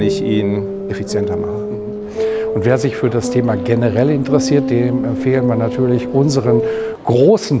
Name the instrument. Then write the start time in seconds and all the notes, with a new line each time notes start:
tuba
0.00 G3
1.07 G#3
2.14 A3
3.21 B3
4.26 C4
5.33 B3
6.44 A3